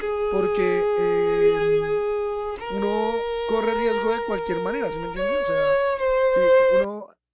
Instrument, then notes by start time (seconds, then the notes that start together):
violin
0.00 G#4
2.59 A#4
5.15 C#5
5.99 C5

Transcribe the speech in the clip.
porque eh, uno corre riesgo de cualquier manera, ¿sí me entiende? O sea, si uno,